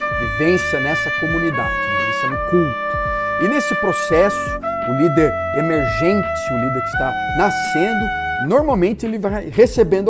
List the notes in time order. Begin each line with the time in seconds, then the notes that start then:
0.00 D5
1.52 C#5
2.30 D5
4.62 E5
6.92 F#5